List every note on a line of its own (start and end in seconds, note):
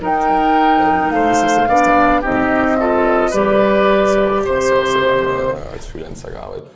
0.00 1.67 D#4
0.00 1.10 D#4
0.00 1.12 A#4
0.00 1.10 G5
1.10 1.66 A3
1.10 1.68 C5
1.10 2.22 F5
1.68 2.23 B3
1.68 2.22 D4
1.68 2.21 D5
2.21 3.33 C4
2.21 2.78 D#4
2.21 2.76 G4
2.21 3.33 D#5
2.79 3.32 F4
2.79 3.30 A4
3.30 4.44 G3
3.30 5.55 G4
3.30 4.41 B4
3.30 4.44 D5
4.44 5.58 C3
4.44 5.56 C5
4.44 5.59 C5